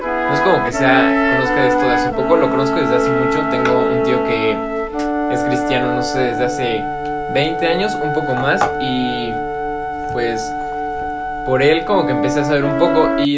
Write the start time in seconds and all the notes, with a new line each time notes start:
0.00 B3 E4 G#4 B4
0.71 C#4 A4 E5
1.40 B3 D4 F#5
1.78 G#4
2.09 A3 C#4 A4 E5
4.90 D4 F#5
6.28 D3
11.89 D4
12.58 C#4 E4 E5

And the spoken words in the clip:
no es como que sea, conozca esto de hace poco, lo conozco desde hace mucho. Tengo un tío que es cristiano, no sé, desde hace 20 años, un poco más. Y pues por él como que empecé a saber un poco. Y